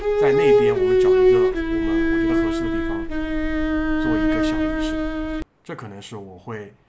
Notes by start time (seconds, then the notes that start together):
0.00 G#4
0.75 F#4
1.53 E4
3.09 D#4